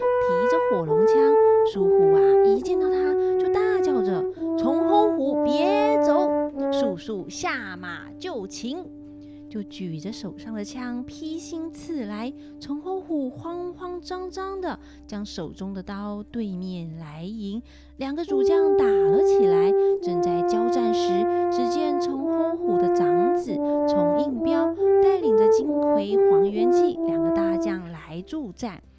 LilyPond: \new Staff \with { instrumentName = "horn" } { \time 4/4 \tempo 4 = 69 b'4 a'4 g'4 fis'4~ | fis'4 e'4 d'4. cis'8 | d'1~ | d'1~ |
d'1~ | d'4 g'2 f'4~ | f'4. e'8 f'4 d'4 | e'8 g'8 a'8 d'8 g'8 f'8 e'4 | }